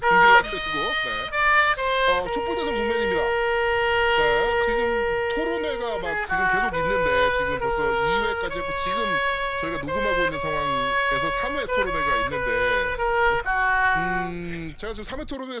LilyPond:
\new Staff \with { instrumentName = "oboe" } { \time 4/4 \tempo 4 = 134 ais'4 dis''2 d''4 | c''4 ais'2.~ | ais'1~ | ais'4. gis'8 fis'4 b'4~ |
b'4 ais'2 cis''4~ | cis''2 c''4 cis''4~ | cis''2 b'8 cis''4 b'8~ | b'4 ais'4 fis'2 | }